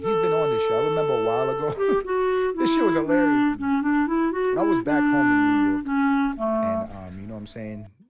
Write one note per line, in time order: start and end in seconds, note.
0.00 1.77 A4
1.77 2.02 G4
2.04 2.53 F#4
2.53 3.04 E4
3.04 3.55 D4
3.58 3.82 C#4
3.82 4.07 D4
4.07 4.31 E4
4.31 4.56 F#4
4.56 4.81 E4
4.85 5.83 D4
5.83 6.34 C#4
6.36 6.87 A3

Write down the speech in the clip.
He's been on this shit. I remember a while ago. this shit was hilarious to me. I was back home in New York and um, you know what I'm saying?